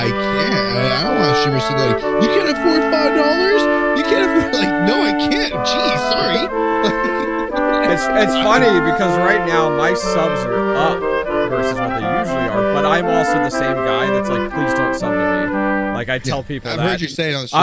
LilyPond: <<
  \new Staff \with { instrumentName = "flute" } { \time 4/4 \tempo 4 = 120 d''4. e''8 fis''4 e''4 | d''4 e''2 d''4 | e''4 fis''2 d''4 | e''4 c''2 d''4 |
e''4 f''2 d''4~ | d''2 c''8 d''8 e''8 f''16 g''16 | f''8 e''8 d''4 f''4 e''4 | d''4 c''4 d''4 b'4 | }
  \new Staff \with { instrumentName = "oboe" } { \time 4/4 b'4. cis''8 d''4 cis''4 | a'1~ | a'2. b'4~ | b'4 a'2 g'4~ |
g'4 f'4 a'4 ais'4 | c''4 ais'4 c''8 b'8 c''8 d''16 e''16 | d''8 c''8 b'4 a'4 g'8 c''8~ | c''8 b'8 g'4 a'4 g'4 | }
  \new Staff \with { instrumentName = "clarinet" } { \time 4/4 g'2 a'4. g'8 | fis'4 cis'2 f'4 | e'4 d'2 b4~ | b4 e'4 f'8 e'8 d'4 |
c'2 f'2 | a'4 g'4. f'8 g'8 c'8 | b8 c'8 g'4 c'8 d'8 e'16 f'16 g'8~ | g'8 f'8 e'4 d'2 | }
  \new Staff \with { instrumentName = "bassoon" } { \time 4/4 g2 d4 a4 | d4 a2 d'4 | cis'4 d'2 gis4~ | gis4 a2 b4 |
c'4 a4 f4 ais4 | fis4 g8 f8 dis8 d8 c4 | f4 g4 a8 b8 c'4 | g4 c4 fis4 g4 | }
>>